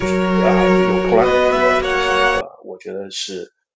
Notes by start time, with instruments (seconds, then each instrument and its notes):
0.00 cello F#3, viola F#4, violin A#4 C#5
1.20 cello B3, violin B4 D#5
1.51 violin E5
1.79 cello A#3, violin C#5 F#5